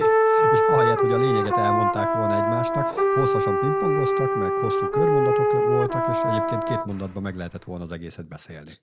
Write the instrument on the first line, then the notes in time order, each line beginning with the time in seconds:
trombone
0.00 A4
0.97 G4
1.49 F4
1.95 E4
2.96 G4
4.92 G#4
5.89 E4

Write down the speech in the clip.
É. És ahelyett, hogy a lényeget elmondták volna egymásnak, hosszasan pingpongoztak, meg hosszú körmondatok voltak, és egyébként két mondatban meg lehetett volna az egészet beszélni.